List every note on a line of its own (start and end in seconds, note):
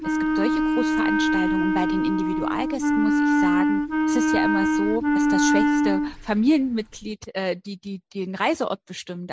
0.00 2.78 D#4
2.78 3.87 D4
3.87 4.98 D#4
4.99 6.10 D4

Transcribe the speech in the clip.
Es gibt solche Großveranstaltungen. Und bei den Individualgästen muss ich sagen, es ist ja immer so, dass das schwächste Familienmitglied äh, die, die, den Reiseort bestimmt.